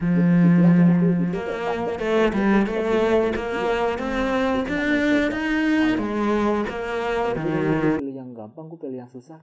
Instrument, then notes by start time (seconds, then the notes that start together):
cello
0.00 F3
1.33 A#3
1.99 A3
2.33 G3
2.66 A3
3.35 A#3
3.98 C4
4.68 D4
5.31 D#4
5.98 G#3
6.68 A#3
7.35 D#3